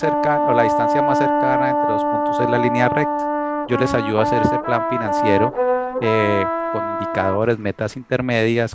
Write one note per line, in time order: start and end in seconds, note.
0.00 3.69 D4
3.69 4.15 C#4
4.20 4.63 D4
4.63 5.05 E4
5.05 5.51 D4
5.55 6.01 B3
6.02 7.41 E4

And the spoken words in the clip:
cercana o la distancia más cercana entre dos puntos es la línea recta. Yo les ayudo a hacer ese plan financiero eh, con indicadores, metas intermedias,